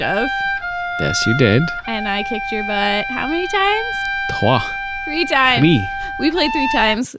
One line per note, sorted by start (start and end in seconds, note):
0.00 0.60 G5
0.60 1.82 F5
1.83 6.35 G5
6.35 6.96 A5